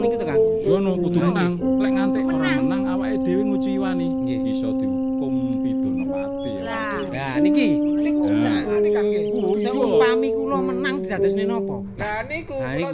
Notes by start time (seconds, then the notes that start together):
0.00 A#3
0.31 A3
0.64 G3
0.95 F3
1.60 C4
6.06 C#4
7.33 D4
8.64 G#3
9.89 A3
10.51 F#3
11.17 G3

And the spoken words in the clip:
niku to, Kang. Oh iya no kudu menang. Lek nganti ora menang. awake dhewe nguciwani. Nggih. Iso dihukum pidana pati ya. Lah. niki Niku Nah. samane Kang nggih. Oh seumpami kula menang dadosne napa? Lah niku Nah, kula